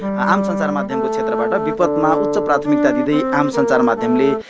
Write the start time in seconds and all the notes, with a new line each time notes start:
0.00 G3
0.88 A3
1.76 D3
2.63 D4
3.10 C4
3.52 A#3
3.95 A3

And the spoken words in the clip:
आम सञ्चार माध्यमको क्षेत्रबाट विपदमा उच्च प्राथमिकता प्राथमिकता दिँदै आम सञ्चार माध्यमले